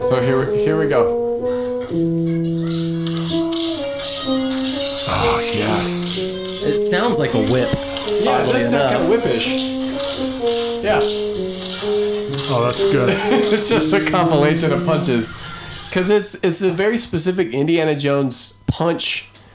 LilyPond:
\new Staff \with { instrumentName = "tuba" } { \time 4/4 \tempo 4 = 127 b4 gis4 ais4 b4 | e2. e'4 | cis'4 c'4 cis'4 ais4 | f4 fis4 gis4 ais8 c'8 |
cis'4 gis4 cis'4 c'8 ais8 | c'4 cis'8 c'8 ais4 gis4 | fis4 gis4 cis4 g4 | gis4 dis4 e4 f4 | }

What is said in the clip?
so here, here we go. Oh yes. It sounds like a whip. Yeah, oddly that's kind of whippish. Yeah, Oh, that's good. it's just a compilation of punches because it's it's a very specific Indiana Jones punch